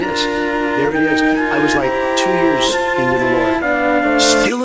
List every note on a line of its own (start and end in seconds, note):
0.00 0.90 D4
0.00 0.90 F4
0.00 1.79 A#4
0.00 0.90 A#5
0.91 1.80 D#4
0.91 1.37 D#4
0.91 1.35 G5
1.35 1.79 F4
1.35 1.80 G#5
1.79 2.70 E4
1.79 2.68 G4
1.79 3.58 C5
1.79 2.71 A#5
2.71 3.60 F4
2.71 3.16 F4
2.71 3.61 A5
3.18 3.62 E4
3.60 4.03 B3
3.60 4.49 D4
3.60 4.04 D5
3.60 4.49 F5
4.03 4.48 A3
4.03 4.49 C5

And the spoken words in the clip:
is. There it is. I was like two years into the Lord. Still